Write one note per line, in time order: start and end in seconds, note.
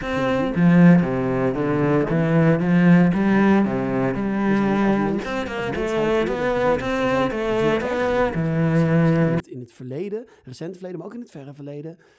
0.01 0.53 C4
0.55 1.02 F3
1.02 1.54 C3
1.54 2.06 D3
2.09 2.59 E3
2.59 3.11 F3
3.14 3.65 G3
3.65 4.14 C3
4.14 5.18 G3
5.24 5.46 C4
5.46 5.72 A#3
5.75 6.27 A3
6.27 6.79 B3
6.79 7.30 C4
7.30 7.80 A3
7.80 8.32 B3
8.34 9.38 E3